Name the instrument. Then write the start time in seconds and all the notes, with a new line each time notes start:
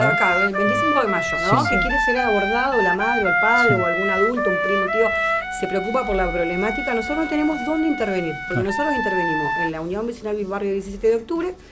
trumpet
0.00 F5
0.53 D5
1.06 E5
1.63 F5
1.88 A5
2.15 G5
2.71 A5
2.99 G5
3.24 F5
3.77 E5
4.35 D5
4.87 E5
5.41 F#5
8.67 A5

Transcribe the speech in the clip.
acá, el 25 de mayo, ¿no? Sí, que sí. quiere ser abordado, la madre o el padre Sí. o algún adulto, un primo, un tío, se preocupa por la problemática. Nosotros no tenemos dónde intervenir, porque Ah. nosotros intervenimos en la Unión Vecinal del Barrio 17 de Octubre,